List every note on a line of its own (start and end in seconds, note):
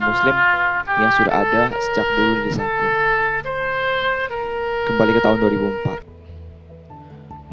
0.00 0.83 F4
0.86 1.29 G4
1.29 1.70 A4
1.70 2.56 A#4
2.57 3.43 A4
3.44 4.29 C5
4.29 6.00 A#4